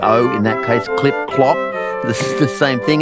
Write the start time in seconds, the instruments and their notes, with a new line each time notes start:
0.00 tuba G3, trombone G4, horn A#4, trumpet D5
0.22 trombone F4, horn A4
0.42 tuba C4, trombone E4, horn G4, trumpet E5
0.65 tuba B3, trombone D4
0.85 tuba A3, trombone C4, horn A4, trumpet F5
1.04 trombone D4, horn B4
1.28 tuba G3, trombone E4, horn C5, trumpet E5
1.51 trombone C4
1.71 tuba F#3, trombone A4, trumpet D#5
1.92 trumpet D5
2.15 tuba G3, trombone G4
2.62 horn B4
2.82 trombone F4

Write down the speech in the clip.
O in that case. Clip clop, the, the same thing.